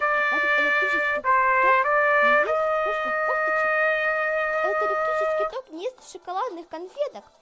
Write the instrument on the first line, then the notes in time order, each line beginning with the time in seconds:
trumpet
0.00 D5
1.24 C5
1.84 D5
2.46 D#5